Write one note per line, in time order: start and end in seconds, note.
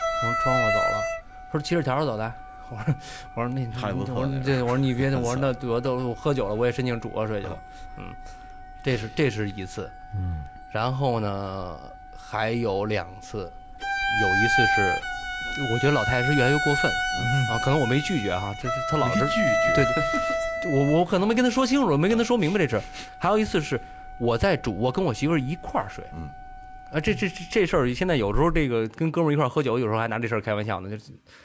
0.00 1.20 E5
1.20 13.80 F#5
13.81 15.01 G5
15.02 18.62 F#5
18.64 21.02 E5
21.02 27.62 F#5